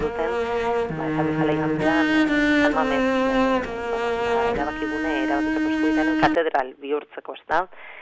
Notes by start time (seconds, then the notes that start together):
0.00 A#3
0.89 D#3
1.82 D#4
2.28 D4
2.72 C4
3.64 A#3
4.56 D#4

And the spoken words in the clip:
duten, ba, esan bezala igandean, e, San Mamez, e, bueno, ba, erabakigune, erabakitako eskubitanen katedral bihurtzeko, ez da,